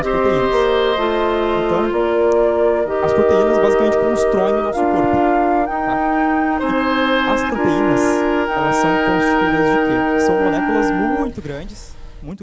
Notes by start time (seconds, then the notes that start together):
0.00 C4 G4 C5 D#5
0.50 A#3
0.96 A3 F4
1.91 A#3 A#4 D5
2.85 D#3 G4 D#5
4.72 D4 F4 F5
5.65 D#4 G5
6.58 C4 C5 G#5
7.54 D4 F4 A#4
8.47 D#4 G5
9.44 D#3
10.35 D4